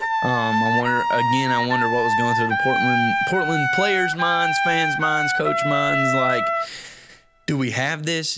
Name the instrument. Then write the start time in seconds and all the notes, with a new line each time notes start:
trumpet
0.00 A5
0.84 A#5
1.69 A5
2.50 G5
3.33 F#5
4.17 G5
5.00 F#5
5.44 E5